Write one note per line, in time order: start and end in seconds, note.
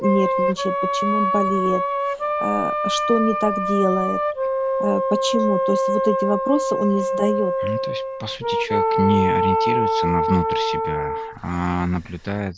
0.00 0.54 C5
0.55 2.17 C#5
2.18 4.34 D5
4.34 8.39 C5
8.40 8.67 A#4
8.67 11.37 A4